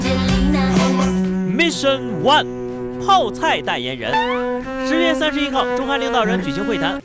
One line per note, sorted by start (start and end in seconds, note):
0.00 1.72 F#3
1.72 4.05 B2
4.05 4.63 B3
4.64 5.22 C4
5.25 5.53 C#4
5.53 5.81 B3
5.81 6.23 A#3
6.23 6.38 F#3
6.42 7.00 C#4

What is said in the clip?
Mission One，泡菜代言人。十月三十一号，中韩领导人举行会谈。